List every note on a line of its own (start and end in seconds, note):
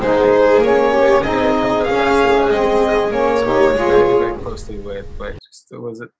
0.00 0.58 G#3
0.00 0.62 D#4
0.00 0.91 G#4
0.00 0.62 C5
0.58 1.20 A#3
0.58 1.23 C#4
0.58 1.23 C#5
0.91 1.23 G4
1.23 1.87 C4
1.23 1.86 D#4
1.23 3.42 G#4
1.23 1.83 D#5
1.83 2.49 C#4
1.83 2.46 F5
1.89 2.50 C#4
2.49 3.10 G#3
2.49 3.09 C4
2.49 3.12 D#5
3.09 3.73 A#3
3.09 3.40 C#4
3.09 4.37 C#5
3.43 3.74 D#4
3.43 3.75 G4
3.73 4.35 G#3
3.73 4.37 F4
3.73 4.38 G#4